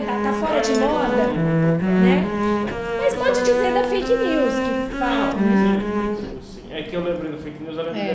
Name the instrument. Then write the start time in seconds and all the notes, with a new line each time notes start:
cello
0.00 G#3
0.49 A3
0.90 B3
1.35 E3
1.81 F#3
2.22 G#3
2.70 A#3
3.14 B3
4.01 C4
4.91 C#4
5.35 G3
5.79 G#3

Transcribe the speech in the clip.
Tá, tá fora de eu não- moda. Não, vou colocar. né? Então, Mas pode só- dizer da fake news, que fato, né? Sim, fake news sim. É que eu lembrei do fake news, eu lembrei É.